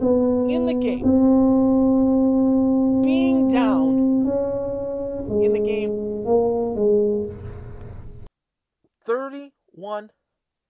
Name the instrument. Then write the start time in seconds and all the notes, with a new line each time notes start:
tuba
0.00 B3
1.03 C4
4.24 C#4
5.29 G#3
6.25 A#3
6.75 G#3